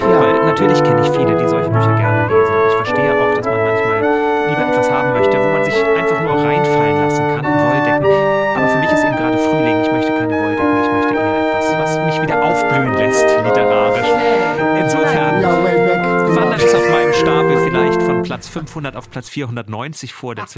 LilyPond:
<<
  \new Staff \with { instrumentName = "trumpet" } { \time 4/4 \tempo 4 = 105 a'2 gis'4 a'8 b'8 | cis''4 d''4 e''4 fis''4~ | fis''4 e''2 fis''4~ | fis''4 a''4 ais''4 a''4 |
g''2 gis''4. g''8~ | g''4. f''4 dis''4 f''8~ | f''4. g''4. f''4~ | f''8 dis''8 d''4 c''2 | }
  \new Staff \with { instrumentName = "horn" } { \time 4/4 e'4 f'4 e'2 | a'4 gis'4 a'2 | b'2 a'2~ | a'4 d''2 dis''4 |
ais'1~ | ais'2 gis'8 g'4 c''8~ | c''8 ais'2.~ ais'8 | a'4 f'4 g'4 f'4 | }
  \new Staff \with { instrumentName = "trombone" } { \time 4/4 c'4 b2 cis'8 d'8 | e'4 d'4 e'4 d'4~ | d'2 cis'4 d'4~ | d'4 fis'4 g'4. dis'8~ |
dis'2~ dis'8 f'4 dis'8~ | dis'4. d'4 dis'4.~ | dis'8 d'4 dis'4 d'8 c'8 ais8 | c'4 ais2 a4 | }
  \new Staff \with { instrumentName = "tuba" } { \time 4/4 a4 d4 e4 a,4 | a4 b4 cis'4 d'4 | b4 g4 a4 d4~ | d4 d'4 g4 c'8 d'8 |
dis'2~ dis'8 d'4 dis'8~ | dis'8 dis4 ais4 c'8 ais8 gis8~ | gis8 ais4 dis4. f4~ | f4 ais4 e4 f4 | }
>>